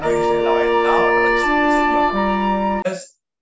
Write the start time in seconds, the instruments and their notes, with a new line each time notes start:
0.00 bassoon A#3, clarinet F4, oboe D5, flute A#5
1.40 bassoon D4, flute A5
2.11 bassoon G3, flute A#5